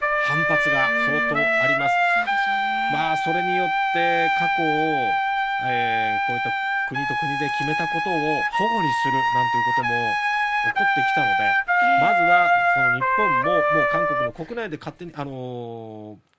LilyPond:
\new Staff \with { instrumentName = "trumpet" } { \time 4/4 \tempo 4 = 134 d''2. e''4 | f''4 g''2.~ | g''1~ | g''2.~ g''8 gis''8~ |
gis''2. ais''4~ | ais''2 gis''2 | g''2 f''2~ | f''4 c''4 d''2 | }